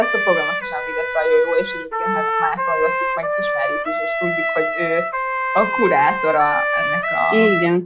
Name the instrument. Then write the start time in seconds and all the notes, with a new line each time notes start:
trumpet
0.00 D5
0.61 B4
1.91 A4
2.57 C5
3.22 D5
3.85 E5
5.12 C5
6.39 D5
7.02 E5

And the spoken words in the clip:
ezt a programot is említette a jó, és egyébként meg Márton Jocit meg ismerjük is, és tudjuk, hogy ő a kurátora ennek, a, Igen.